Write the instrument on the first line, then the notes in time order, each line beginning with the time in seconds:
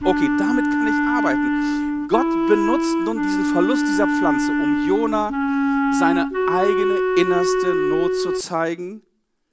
clarinet
0.00 D4
2.10 E4
3.13 D4
5.28 C#4
6.31 F#4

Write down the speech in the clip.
Okay, damit kann ich arbeiten. Gott benutzt nun diesen Verlust dieser Pflanze, um Jona seine eigene innerste Not zu zeigen